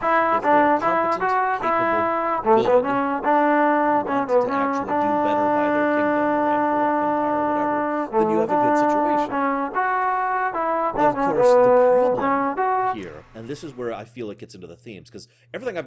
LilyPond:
\new Staff \with { instrumentName = "trombone" } { \time 4/4 \tempo 4 = 148 e'4 d'4 e'4 fis'4 | e'2 a8 b8 cis'4 | d'2 cis'8 b8 cis'4 | d'1~ |
d'1 | a4 d'2 cis'4 | fis'2 e'4 d'8 cis'8 | b2 cis'4 fis'4 | }